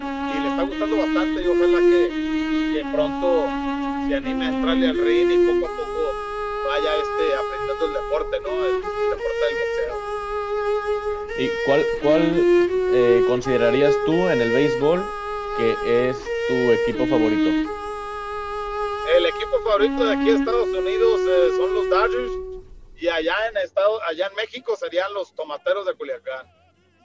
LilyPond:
\new Staff \with { instrumentName = "viola" } { \time 4/4 \tempo 4 = 85 cis'4 dis'4 f'4 dis'4 | cis'2 c'4 f'4 | gis'1 | fis'8 gis'8 ais'4 gis'2 |
ais'4 dis'8 f'8 fis'4 gis'4 | ais'4 gis'2 ais'4 | dis'4 gis'2. | cis'4 fis'2. | }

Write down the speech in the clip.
y le está gustando bastante y ojalá que, que pronto se anime a entrarle al ring y poco a poco vaya este aprendiendo el deporte, ¿no? El, deporte del boxeo. ¿Y cuál, cuál eh, considerarías tú en el béisbol que es tu equipo favorito? El equipo favorito de aquí de Estados Unidos eh, son los Dodgers y allá en estado, allá en México serían los Tomateros de Culiacán.